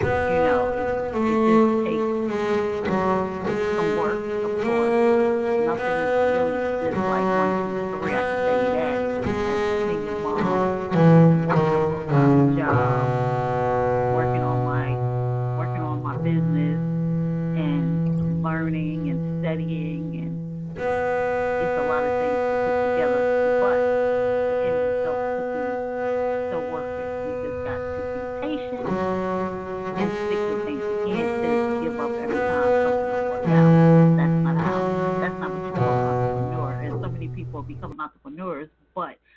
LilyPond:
\new Staff \with { instrumentName = "double bass" } { \time 4/4 \tempo 4 = 52 b4 a4 gis8 fis8 gis4 | ais4 b4 fis4 b4 | gis4 fis8 e8 dis8 cis8 b,4~ | b,2 e2~ |
e2 b2~ | b1~ | b4 fis4 gis4 ais4 | b4 e4 fis4 b,4 | }